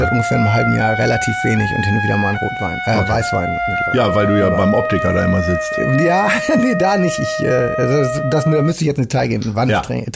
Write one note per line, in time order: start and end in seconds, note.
0.00 0.78 F5
0.78 1.57 F#5
1.57 2.34 G#5
2.34 3.14 F#5
3.19 3.96 F5
3.96 8.76 D#5